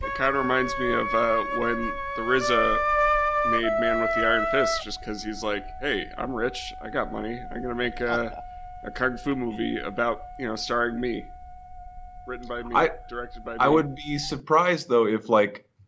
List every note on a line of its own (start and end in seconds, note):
0.01 2.39 C#5
2.39 3.59 D5
3.62 4.80 E5
4.80 14.40 F#5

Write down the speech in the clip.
It kind of reminds me of uh, when the RZA made Man with the Iron Fist, just because he's like, "Hey, I'm rich, I got money, I'm gonna make a, a kung fu movie about you know starring me, written by me, I- directed by me." I would be surprised though if like